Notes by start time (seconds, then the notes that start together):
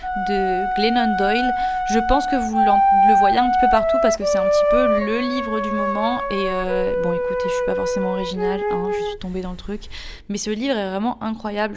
0.00 F#5
2.51 G5
3.34 F#5
3.74 E5
4.20 D5
4.99 C#5
6.66 B4
8.35 G#4